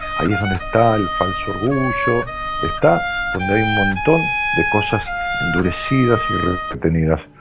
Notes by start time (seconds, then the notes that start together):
0.00 D#5
0.30 F5
0.43 F#5
0.59 D#5
1.69 C#5
2.25 D#5
2.81 F5
3.39 G5
3.95 G#5
5.06 F5
5.64 D#5